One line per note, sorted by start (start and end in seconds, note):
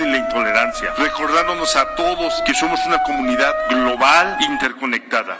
0.00 0.71 E5
0.72 2.15 D#5
2.15 2.51 E5
2.51 3.22 F#5
3.22 3.94 D#5
3.95 4.66 G#5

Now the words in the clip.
y la intolerancia, recordándonos a todos que somos una comunidad global interconectada